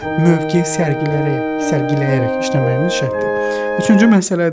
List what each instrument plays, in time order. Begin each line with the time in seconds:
0.00 tuba D#3, trombone D#4, horn A#4, trumpet G5
1.08 tuba D#4
1.58 tuba D4
2.05 tuba C4, horn C5
2.59 tuba A#3
3.11 tuba G#3, trumpet G#5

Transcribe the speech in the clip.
mövqe sərgiləyərək, sərgiləyərək işləməyimiz şərtdir. Üçüncü məsələ